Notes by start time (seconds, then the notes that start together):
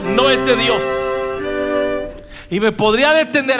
0.00 C3 C4 G4 E5
0.71 C4
1.37 B3 D4 D5